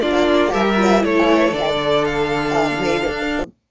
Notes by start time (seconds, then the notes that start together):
0.00 A#3 D4 F4 D5
0.50 G3 G4 A#4 E5
0.76 F4
1.00 A3 E4 A4 C#5
1.52 D3 D4 D5
2.04 F5
3.07 D4